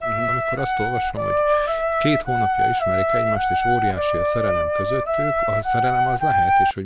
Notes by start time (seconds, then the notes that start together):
0.00 E5
0.56 F#5
1.15 D5
1.66 E5
2.24 F#5
2.80 E5
3.36 F#5
3.95 D5
5.05 E5
5.62 F#5
6.20 G5